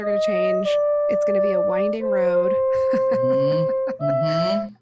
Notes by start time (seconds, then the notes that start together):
0.00 D#5
0.65 D5
2.00 C5
3.99 E5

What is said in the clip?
are going to change. It's going to be a winding road. Mm-hmm.